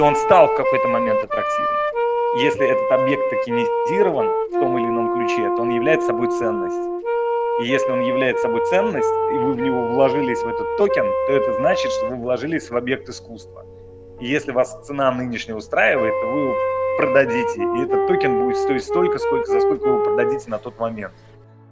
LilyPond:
\new Staff \with { instrumentName = "saxophone" } { \time 4/4 \tempo 4 = 94 a'4 c''4 d''4 ais'4 | c''4. ais'4 a'8 f'4~ | f'2. ais'4 | c''4 ais'4 a'4 ais'4~ |
ais'4 c''2 ais'4~ | ais'1~ | ais'4 c''2 ais'8 f'8 | g'4. gis'8 ais'8 g'8 gis'4 | }